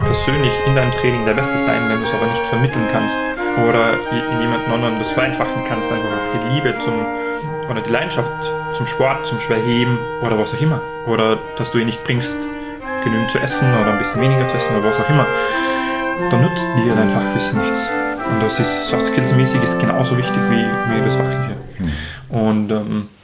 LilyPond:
<<
  \new Staff \with { instrumentName = "trumpet" } { \time 4/4 \tempo 4 = 89 dis''2 f''4 g''4 | gis''4 f''4 g''2~ | g''4 f''2 g''4~ | g''1~ |
g''2. gis''4 | g''8 f''8 dis''4 f''4 g''4 | a''4 g''4 f''4 e''4~ | e''4 d''2 e''4 | }
  \new Staff \with { instrumentName = "oboe" } { \time 4/4 c''2 cis''2 | c''4 ais'2. | c''2 ais'2~ | ais'1~ |
ais'2. c''4 | d''4 c''2.~ | c''4. b'8 a'4 g'4 | a'2 g'2 | }
  \new Staff \with { instrumentName = "saxophone" } { \time 4/4 gis'2. ais'4 | dis'4 f'4 dis'2~ | dis'2 d'4 dis'4~ | dis'1~ |
dis'1 | d'4 g'4 gis'4 e'4 | f'8 e'8 d'4 c'8 d'8 e'8 d'8 | c'2 b4 g4 | }
  \new Staff \with { instrumentName = "double bass" } { \time 4/4 gis2 cis'4 ais4 | c'4 d'4 dis'4. d'8 | c'8 ais8 gis4 ais4 dis4~ | dis1~ |
dis4 dis'4 d'4 c'4 | b4 c'8 ais8 gis8 ais8 c'4 | f4 g4 a8 b8 c'8 b8 | a8 g8 f4 g4 c4 | }
>>